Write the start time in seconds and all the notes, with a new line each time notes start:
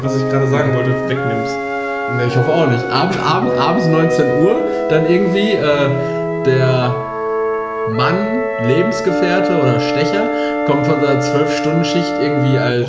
0.00 C4 D#4 G#4 D#5
1.11 C#4 F5
2.27 A#3 F#4 F#5
3.41 B3 D#5
4.54 G#3 E4 E5
5.64 E3 E4 G#4
6.79 A3 A4 C#5
7.92 A4 C#5 E5
9.05 D4 D5 F5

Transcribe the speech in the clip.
was ich gerade sagen wollte, wegnimmst. Ne, ich hoffe auch nicht. Abend, abend, abends 19 Uhr, dann irgendwie äh, der Mann, Lebensgefährte oder Stecher, kommt von seiner 12-Stunden-Schicht irgendwie als.